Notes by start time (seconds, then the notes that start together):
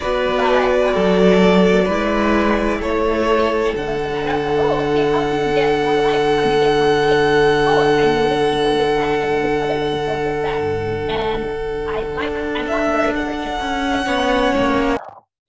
0.00 B3 F#4 B4 D5
0.94 F#3 A4
1.85 G#3 E4 B4
2.79 A3 A4 C#5
3.74 D3 D4 F#5
12.19 D4
12.67 E5
13.14 F#5
13.60 C#4
14.05 B3 C#4 C#5
14.55 A#3